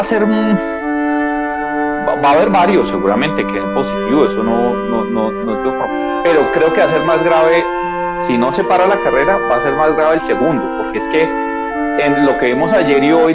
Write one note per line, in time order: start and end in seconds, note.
0.00 0.80 C#4
0.00 0.81 E4
0.00 2.34 A4
0.07 0.80 E5
0.80 1.58 D4
0.80 3.92 D4
0.80 2.34 F#5
1.59 2.36 D3
2.34 5.48 G3
2.34 5.47 B4
2.34 5.46 D5
3.92 5.87 G4
5.47 5.86 C4
5.47 8.58 C5
5.47 7.03 G5
5.86 6.25 D4
5.86 6.24 F4
6.24 6.63 E4
6.24 6.63 G4
6.65 7.04 C4
6.65 7.01 E4
7.01 10.13 F4
7.01 7.82 F4
7.01 8.60 A5
7.82 8.60 F3
8.60 10.17 A#3
8.60 10.16 D5
8.60 9.38 A#5
9.40 10.94 G5
10.16 10.94 C4
10.16 11.73 E4
10.16 10.54 C5
10.54 10.92 A#4
10.92 11.71 C#4
10.92 13.26 A4
10.92 11.70 A5
11.70 12.50 D4
11.70 12.51 D4
11.70 12.48 F5
12.50 13.27 A3
12.50 13.27 C4
12.50 12.88 E5
12.88 13.27 F5